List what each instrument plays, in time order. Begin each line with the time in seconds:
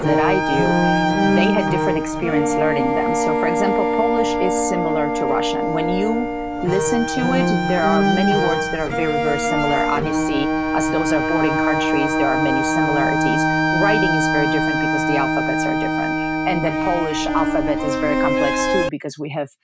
0.00 double bass D#3, saxophone D#4, viola A#4, violin G5
0.56 double bass F3
1.12 double bass G3
1.68 double bass D#3
2.20 double bass A#3, saxophone D4, violin F5
6.66 double bass D#3, saxophone D#4, violin G5
7.21 double bass F3
7.80 double bass G3
8.31 double bass D#3
8.89 double bass A#3, violin F5
9.44 saxophone D4
10.01 double bass D#3, saxophone D#4, violin G5
16.69 double bass D#4
17.24 double bass D4
17.78 double bass C4, viola C5
18.35 violin G#5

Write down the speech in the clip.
that I do, they had different experience learning them. So, for example, Polish is similar to Russian. When you listen to it, there are many words that are very, very similar. Obviously, as those are bordering countries, there are many similarities. Writing is very different because the alphabets are different. And then Polish alphabet is very complex too because we have